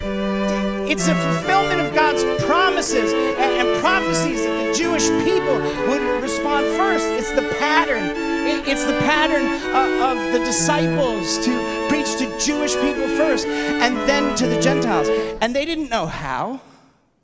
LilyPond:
<<
  \new Staff \with { instrumentName = "violin" } { \time 4/4 \tempo 4 = 125 d''2 e''4 f''4 | d''2 cis''4 d''4 | e''4 cis''4 a'2 | b'4 cis''8 d''8 e''4 fis''4~ |
fis''8 g''8 a''4 g''4 a''4 | fis''4 gis''2 a''4~ | a''2~ a''8 gis''4. | fis''4 e''4 d''4 cis''4 | }
  \new Staff \with { instrumentName = "violin" } { \time 4/4 b'2 cis''4 d''4 | a'4 g'4 a'4 gis'8 a'8 | b'4 a'4 e'4 fis'4 | gis'4 a'2.~ |
a'2 d''4 cis''4 | b'2. cis''4~ | cis''2 d''4 a'4~ | a'4 b'4 a'8 gis'8 a'4 | }
  \new Staff \with { instrumentName = "viola" } { \time 4/4 g'2. a'4 | f'4 e'8 d'8 e'4 f'4 | e'2 cis'4 d'4~ | d'4 e'2 d'4~ |
d'4 e'4 d'4 e'4 | fis'4 e'2.~ | e'2 fis'4 e'4 | d'4. b8 e'2 | }
  \new Staff \with { instrumentName = "cello" } { \time 4/4 g2 f8 e8 d4 | d'8 c'8 ais4 a8 c'8 b8 a8 | gis8 e8 a4 a,4 d4 | b4 a2 d'4~ |
d'4 cis'4 b4 cis'4 | dis'4 e'4 e4 a4~ | a2 b4 cis'4 | d'4 gis4 e4 a4 | }
>>